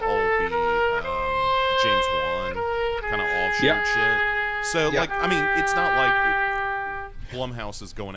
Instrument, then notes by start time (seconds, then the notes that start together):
oboe
0.00 A4
0.50 A#4
1.04 C5
2.54 A#4
3.01 G#4
5.08 G4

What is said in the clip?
all the um James Wan kind of offshoot Yeah. shit. So, Yeah. like, I mean, it's not like Blumhouse is going